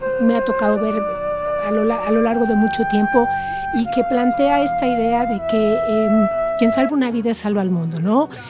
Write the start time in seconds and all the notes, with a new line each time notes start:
0.00 C5
0.75 D5
2.30 G5
3.84 F5
5.37 E5